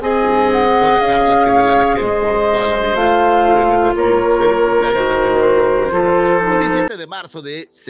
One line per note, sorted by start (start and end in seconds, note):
0.00 0.98 C4
0.00 2.96 G#4
0.00 1.47 D#5
0.00 0.50 G#5
0.52 1.00 F#5
1.00 1.99 C#4
1.00 1.98 F5
1.47 1.96 C#5
1.96 2.94 G#3
1.96 3.93 C5
1.96 2.95 D#5
2.94 3.93 A3
2.94 4.93 F4
2.94 3.93 F5
3.95 4.93 A#3
3.95 5.92 A#4
3.95 4.93 C#5
4.93 5.92 D#3
4.93 5.90 F#4
4.93 6.88 C5
5.90 6.88 F3
5.90 6.40 F4
5.90 6.88 A4
6.40 6.88 D#4